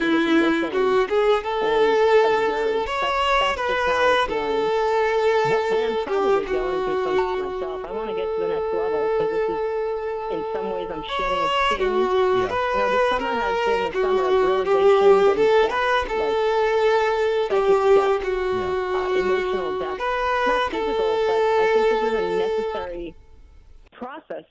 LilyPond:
\new Staff \with { instrumentName = "violin" } { \time 4/4 \tempo 4 = 84 e'4 fis'8 gis'8 a'2 | cis''4 b'4 a'2~ | a'8 g'8 fis'2 a'4~ | a'2.~ a'8 cis''8~ |
cis''8 fis'4 b'4 ais'4 fis'8~ | fis'8 g'4 a'8 b'8 a'4.~ | a'8 g'4 fis'2~ fis'8 | b'4 a'2. | }